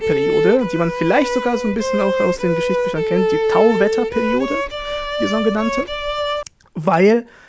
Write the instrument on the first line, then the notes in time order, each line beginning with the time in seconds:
violin
0.00 A4
0.60 B4
1.79 C5
2.38 B4
2.95 A4
4.10 B4
4.40 C#5
4.70 D5
5.56 C#5
5.87 D5